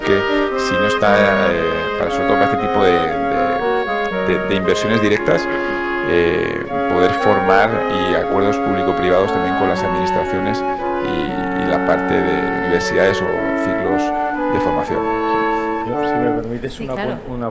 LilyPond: <<
  \new Staff \with { instrumentName = "flute" } { \time 4/4 \tempo 4 = 117 dis''1 | f''4 fis''4 f''4 fis''8 f''8 | dis''2 cis''2~ | cis''4 f''4 g''4 gis''4 |
f''2 fis''4 a''4 | gis''4. fis''2~ fis''8~ | fis''4 cis''4 e''4 fis''4 | gis''4 a''2 fis''4 | }
  \new Staff \with { instrumentName = "oboe" } { \time 4/4 ais'4 c''4 cis''4 c''4 | cis''4 dis''4 cis''2~ | cis''4 c''4 gis'2~ | gis'4 cis''2 dis''4 |
cis''1~ | cis''4 b'4 a'2~ | a'1 | b'4 cis''2 a'4 | }
  \new Staff \with { instrumentName = "clarinet" } { \time 4/4 g'4. gis'8 ais'4 gis'4~ | gis'2. fis'8 gis'8 | ais'4 gis'4 f'2~ | f'4 gis'4 ais'4 gis'4~ |
gis'2 cis'4 fis'4~ | fis'4 f'4 cis'2~ | cis'4 fis'4 e'4 d'4~ | d'4 e'2 d'4 | }
  \new Staff \with { instrumentName = "bassoon" } { \time 4/4 dis'8 d'8 c'4 g4 gis4 | cis'4 c'4 cis'8 c'8 ais8 gis8 | fis4 gis4 cis2~ | cis4 cis'4 c'8 ais8 c'4 |
cis'2 a8 gis8 fis4 | cis'4 cis4 fis2~ | fis2 cis'4 d'4 | b4 a2 d4 | }
>>